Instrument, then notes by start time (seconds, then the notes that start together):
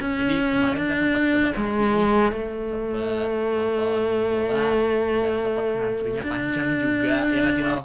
cello
0.00 C#4
0.76 D4
1.55 G#3
2.32 A3
6.22 D4